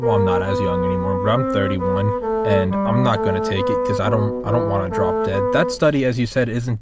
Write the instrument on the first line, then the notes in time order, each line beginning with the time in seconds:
bassoon
0.00 A#3
0.43 B3
1.33 C4
1.77 B3
2.20 A3
2.69 G3
3.13 A3
3.54 B3
4.00 B2
4.43 E3
4.89 A3
5.30 B3